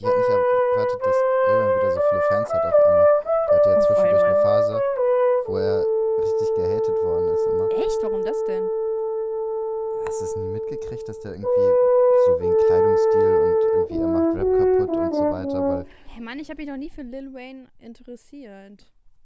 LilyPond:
\new Staff \with { instrumentName = "horn" } { \time 4/4 \tempo 4 = 121 b'2 c''2 | d''4 e''8 d''4 e''8 d''4~ | d''4. cis''8 b'4 a'4~ | a'1~ |
a'1~ | a'2. b'4~ | b'4 a'2. | e'4 fis'4 e'8 d'8 cis'4 | }